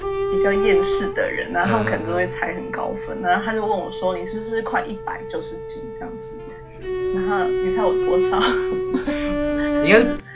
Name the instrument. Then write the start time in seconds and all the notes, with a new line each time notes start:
viola
0.00 G4
1.13 A4
6.82 F#4
9.05 D4